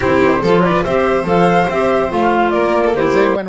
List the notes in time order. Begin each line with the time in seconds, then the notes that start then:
0.00 C4 E4 G4 C5
0.41 F3 F4 A4
0.62 B4 D5
0.84 C4 G4 C5 E5
1.24 F3 A4 F5
1.69 C4 G4 E5
2.09 A3 F4 F5
2.50 A#3 A#4 D5
2.85 A4
2.95 E4 G4 C5